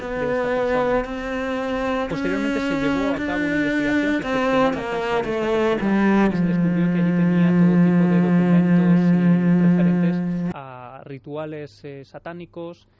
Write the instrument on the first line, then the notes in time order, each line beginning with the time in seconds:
cello
0.00 B3
1.04 C4
2.10 C#4
3.17 D4
4.22 C4
4.73 A#3
5.24 A3
5.81 G3
6.30 F3